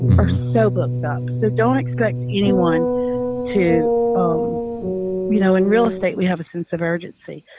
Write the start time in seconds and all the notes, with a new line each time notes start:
0.00 B2
2.45 B3
3.65 A#3
4.81 F#3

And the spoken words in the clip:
are Mhm. so booked up. So don't expect anyone to, um, you know, in real estate we have a sense of urgency,